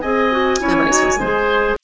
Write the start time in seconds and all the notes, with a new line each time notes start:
0.00 C4 G#4 D#5 G#5
0.31 F#4
0.59 C#4 E4 C#5
0.87 D#4 F#4
1.16 G#3 C5
1.22 G#4